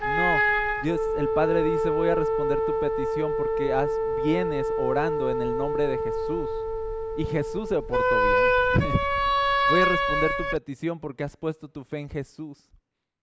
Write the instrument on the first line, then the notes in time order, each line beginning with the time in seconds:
oboe
0.00 G#4
0.86 A4
7.92 B4
8.80 C#5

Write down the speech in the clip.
No, Dios, el Padre dice, voy a responder tu petición porque has, vienes orando en el nombre de Jesús. Y Jesús se portó bien. voy a responder tu petición porque has puesto tu fe en Jesús.